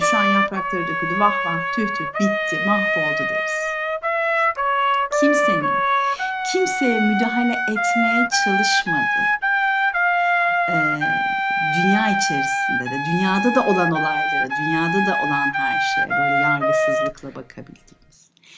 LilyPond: \new Staff \with { instrumentName = "trumpet" } { \time 4/4 \tempo 4 = 112 d''4 cis''2. | dis''2.~ dis''8 e''8~ | e''8 cis''4 d''4 cis''4 fis''8~ | fis''2~ fis''8 f''4 g''8~ |
g''8 gis''4 g''4 f''4.~ | f''8 g''2.~ g''8 | gis''2 g''4 gis''4~ | gis''4 g''4 f''4 dis''4 | }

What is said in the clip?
Şu an yaprakları döküldü vah vah tüh tüh bitti mahvoldu deriz. Kimsenin kimseye müdahale etmeye çalışmadığı e, dünya içerisinde de dünyada da olan olaylara, dünyada da olan her şeye böyle yargısızlıkla bakabildiğimiz.